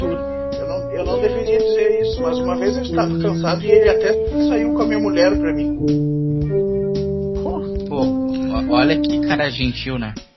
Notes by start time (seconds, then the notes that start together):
0.00 C#4
1.09 B3
1.44 A3
2.17 B3
2.88 E3
3.66 A3
4.30 D4
5.79 D3
6.48 G3
7.95 C4
8.67 D4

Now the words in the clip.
Eu não, eu não deveria dizer isso, mas uma vez eu estava cansado e ele até saiu com a minha mulher pra mim. Pô, olha que cara gentil, né?